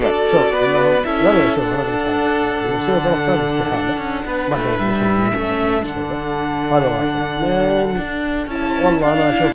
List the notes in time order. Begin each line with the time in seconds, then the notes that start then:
0.00 D4 F#4 A4 D5
0.27 C#4
0.50 B3 B4
1.04 C#4 E4 A4 E5
1.58 D4 F#5
2.67 D3
3.74 D4
3.97 C#4
4.25 B3 B4
4.54 A3
4.78 G3 E5
5.32 A3 C#4 A4
5.82 D3 D4 F#5
7.97 D4
8.46 C#4 E4 A5
9.02 D4 F5
9.30 E4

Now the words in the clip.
وين؟ شوف إنهم لا لا شوف أنا أقول لك حاجة. آه، إنه يصير طرف ثالث استحالة ما حيخرجوا منها كذا بسهولة. هذا واحد. اثنين آه، والله أنا أشوف